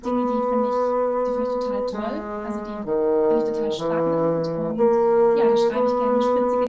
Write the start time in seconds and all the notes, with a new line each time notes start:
0.03 B3
1.92 G#3
2.85 D#3
3.77 E3
4.77 A#3
5.71 B3